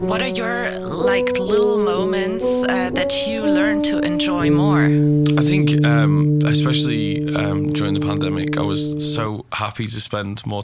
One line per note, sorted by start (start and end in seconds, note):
0.00 0.96 F#3
0.99 1.46 B3
1.46 1.95 G#3
1.95 2.40 F#3
2.40 2.89 B3
2.93 3.41 C#4
3.41 4.39 D4
4.40 9.27 D3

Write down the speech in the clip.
What are your like little moments uh, that you learn to enjoy more? I think, um, especially um, during the pandemic, I was so happy to spend more